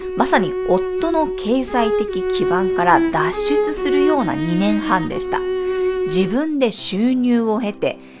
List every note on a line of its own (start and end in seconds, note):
0.00 1.66 F#4
1.67 2.08 G#4
2.08 2.91 F#4
2.91 3.12 E4
3.13 3.32 F#4
3.32 3.74 G#4
3.77 4.16 F#4
4.16 5.10 D#4
5.10 6.35 F#4